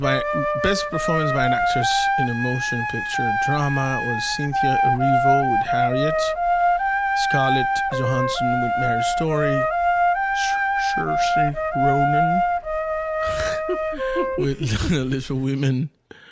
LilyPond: \new Staff \with { instrumentName = "flute" } { \time 4/4 \tempo 4 = 133 d''2 dis''4 f''4 | g''4 gis''2 g''4 | gis''2 g''4 f''4 | g''8 f''8 dis''4 f''4 g''4~ |
g''4. c''4 f''4.~ | f''8 dis''4 f''4 g''4.~ | g''8 f''4 dis''8 f''2 | dis''2. c''4 | }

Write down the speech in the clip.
by best performance by an actress in a motion picture drama was Cynthia Erivo with Harriet, Scarlett Johansson with Marriage Story, Saoirse Ronan with Little Women,